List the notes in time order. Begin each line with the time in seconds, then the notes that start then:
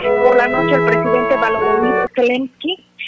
0.00 G#3 B3 B4 E5
0.52 E3 E4 G#4
1.04 A3 A4 C#5
1.57 G#3 F#4
1.80 F#3 D5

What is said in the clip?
por la noche el presidente Volodymyr Zelensky.